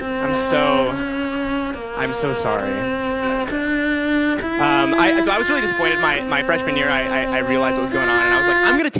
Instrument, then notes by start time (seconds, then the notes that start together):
cello
0.00 C4
0.86 C#4
1.74 A#3
2.59 C4
3.50 D4
4.41 E4
5.27 F4
6.16 C4
7.91 F4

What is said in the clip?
I'm so, I'm so sorry. Um, I, so I was really disappointed my, my freshman year. I, I, I realized what was going on, and I was like, I'm going to